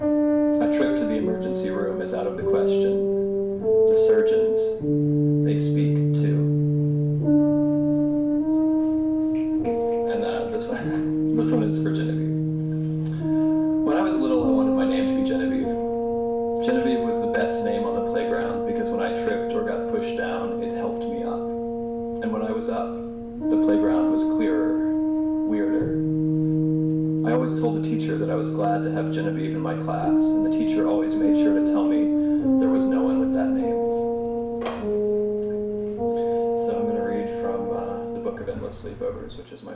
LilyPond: \new Staff \with { instrumentName = "tuba" } { \time 4/4 \tempo 4 = 50 d'4 fis4 g4 a4 | d2 d'4 dis'4 | ais4 dis2 dis'4 | c'4 ais2.~ |
ais2.~ ais8 dis'8~ | dis'4. dis2~ dis8~ | dis4 dis'4 d'4 c'4 | ais4 gis4 ais2 | }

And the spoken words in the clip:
a trip to the emergency room is out of the question. The surgeons, they speak too. And uh, this one, this one is for Genevieve. When I was little, I wanted my name to be Genevieve. Genevieve was the best name on the playground because when I tripped or got pushed down, it helped me up. And when I was up, the playground was clearer, weirder, I always told the teacher that I was glad to have Genevieve in my class, and the teacher always made sure to tell me there was no one with that name. So I'm going to read from uh, the Book of Endless Sleepovers, which is my